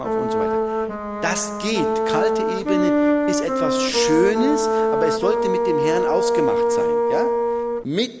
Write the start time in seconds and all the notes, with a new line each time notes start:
0.04 A3
0.88 G#3
1.74 A3
2.64 D4
3.47 C4
3.92 A#3
4.32 A3
5.20 A#3